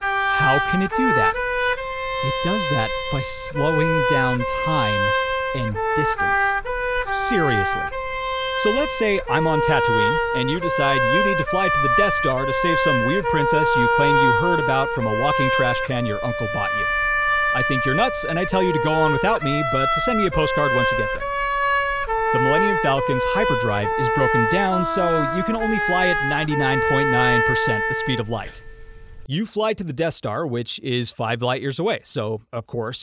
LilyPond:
\new Staff \with { instrumentName = "oboe" } { \time 4/4 \tempo 4 = 68 g'4 a'8 b'8 c''2 | b'4 c''4. a'8 g'8 b'8 | g'4 c''4. ais'4. | c''4 d''4 c''4 ais'4~ |
ais'4 c''4 d''2~ | d''4 ais'4 e''4 c''4 | cis''4 a'4 b'4 a'4 | e'4 gis'4 a'2 | }